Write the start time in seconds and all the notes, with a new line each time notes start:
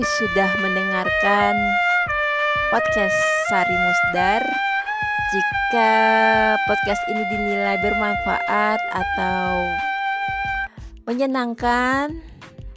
0.01 D5
1.03 D#5
1.38 F5
2.07 D5
2.76 D#5
3.44 F5
4.15 G5
4.85 G#5
5.52 G5
6.88 F5
8.99 G5